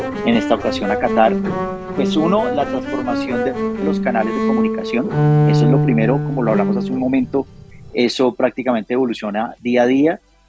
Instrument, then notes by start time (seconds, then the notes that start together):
double bass
0.00 C4
0.13 G#3
0.33 D4
0.60 C4
0.81 B3
1.05 A3
1.23 G3
1.48 F#3
1.94 G3
2.17 A3
2.37 B3
2.62 C4
2.85 D4
3.05 C#4
3.31 B3
3.54 A3
3.75 G3
4.20 A3
5.12 D3
6.48 G3